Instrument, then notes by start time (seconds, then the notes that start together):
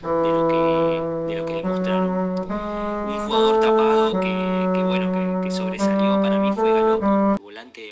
bassoon
0.03 E3
1.62 F#3
2.48 G#3
3.30 A3
4.11 F#3
5.77 G3
6.55 A3
7.00 G3